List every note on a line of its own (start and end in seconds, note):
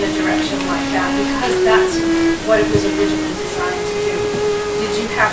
0.00 0.48 D#4
0.48 1.43 C#4
1.43 1.90 F#4
1.90 2.38 E4
2.40 3.33 D#4
3.33 5.24 G#4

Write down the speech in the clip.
a direction like that because that's what it was originally designed to do? Did you have